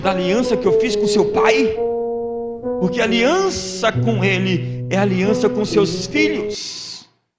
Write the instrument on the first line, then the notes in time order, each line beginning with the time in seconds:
tuba
0.01 C#4
0.42 B3
0.66 A3
0.87 G#3
1.32 A3
1.75 A#3
2.63 B3
3.05 F#3
3.94 B2
5.24 B3
5.71 E3
5.90 F#3
6.14 G#3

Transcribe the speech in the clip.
da aliança que eu fiz com seu pai, porque aliança com ele é aliança com seus filhos.